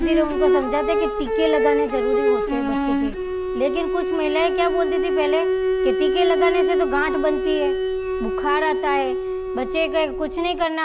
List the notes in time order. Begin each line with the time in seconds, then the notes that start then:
0.00 E4
0.30 F#4
0.62 G#4
1.26 A4
1.89 G#4
2.47 C#4
3.13 F#4